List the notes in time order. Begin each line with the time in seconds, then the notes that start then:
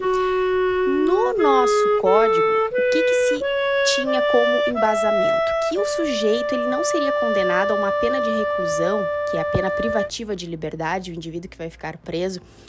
0.00 F#4
1.35 G#4
2.02 A4
2.71 B4
3.40 C#5
4.05 D5
4.73 E5
5.75 D5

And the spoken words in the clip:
No nosso código, o que, que se tinha como embasamento? Que o sujeito ele não seria condenado a uma pena de reclusão, que é a pena privativa de liberdade, o indivíduo que vai ficar preso,